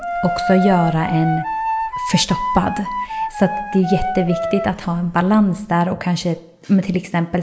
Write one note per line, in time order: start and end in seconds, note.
0.00 0.94 F5
0.97 1.43 F#5
1.43 1.90 A5
1.90 2.11 B5
2.11 2.23 A5
2.28 2.58 B5
2.58 2.82 G#5
2.83 3.07 B5
3.08 3.31 A5
3.32 3.79 G#5
3.80 4.27 F#5
4.27 4.75 E5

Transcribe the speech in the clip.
också göra en förstoppad. Så att det är jätteviktigt att ha en balans där och kanske men till exempel